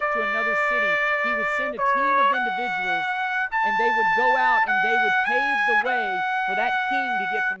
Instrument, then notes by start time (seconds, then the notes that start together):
trumpet
0.00 D5
1.77 C#5
2.33 F#5
3.50 A5
4.67 F#5
5.25 G#5
5.84 F#5